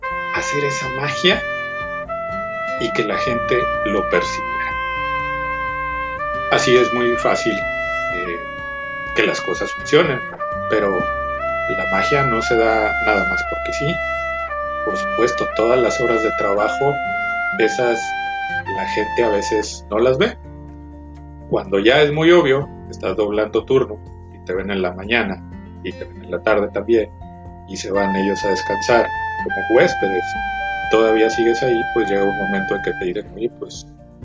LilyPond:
\new Staff \with { instrumentName = "trumpet" } { \time 4/4 \tempo 4 = 58 c''4 d''4 e''4 d''4 | c''2 d''4 e''4 | cis''2 d''4 e''4 | f''4 e''4 d''4 e''4 |
f''4 g''4 a''4 ais''4~ | ais''1~ | ais''2. a''4~ | a''8 g''2.~ g''8 | }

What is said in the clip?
hacer esa magia y que la gente lo percibiera. Así es muy fácil que las cosas funcionen, pero la magia no se da nada más porque sí. Por supuesto, todas las horas de trabajo, esas la gente a veces no las ve. Cuando ya es muy obvio, estás doblando turno y te ven en la mañana y te ven en la tarde también y se van ellos a descansar como huéspedes, todavía sigues ahí, pues llega un momento en que te dicen, oye, pues,